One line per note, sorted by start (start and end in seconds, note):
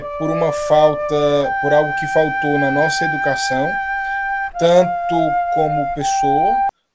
0.00 1.42 D5
1.42 4.50 G5
4.52 5.97 F5
5.97 6.69 G5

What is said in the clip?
por uma falta, por algo que faltou na nossa educação, tanto como pessoa,